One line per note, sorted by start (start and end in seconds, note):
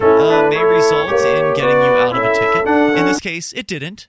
0.00 1.05 A3
0.00 0.27 C#4
0.00 0.53 E4
0.00 0.24 A4
0.28 0.55 D4
0.28 0.52 B4
0.52 1.07 E4
0.52 1.06 A4
0.52 1.58 C#5
1.07 1.61 A#3
1.07 1.60 G4
1.07 1.60 C#5
1.58 2.13 B3
1.58 2.11 F#4
1.58 2.13 B4
1.58 2.11 D5
2.11 2.65 C#4
2.11 2.64 E4
2.11 3.18 A4
2.11 2.65 E5
2.65 2.92 D4
2.65 3.18 D4
2.65 3.18 F#5
2.93 3.18 C#4